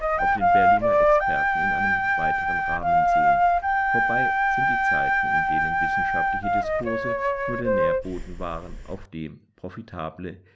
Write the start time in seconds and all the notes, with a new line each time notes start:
0.00 D#5
0.18 G5
0.39 F5
0.81 D5
1.19 G5
2.81 F5
3.61 G5
6.42 F5
6.62 D#5
6.84 C#5
7.63 C5